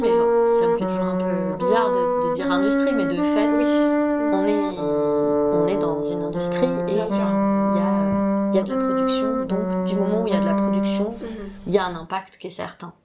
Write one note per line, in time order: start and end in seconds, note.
0.00 0.78 A#3
0.78 1.57 F#3
1.58 2.36 B3
2.36 3.15 C#4
3.15 4.73 D4
4.76 6.32 D3
6.32 7.08 F3
7.08 8.66 G3
8.67 9.46 C4
9.48 10.27 F#3
10.27 11.06 G3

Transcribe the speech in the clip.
Mais genre, ça me fait toujours un peu bizarre de, de dire industrie, mais de fait, Oui. on est on est dans une industrie et ben, il y a il y a de la production. Donc, du moment où il y a de la production, Mhm. il y a un impact qui est certain.